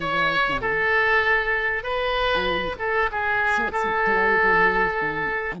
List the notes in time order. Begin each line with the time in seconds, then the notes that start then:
0.00 C#5
0.61 A4
1.83 B4
2.78 A4
3.11 G#4
3.72 A4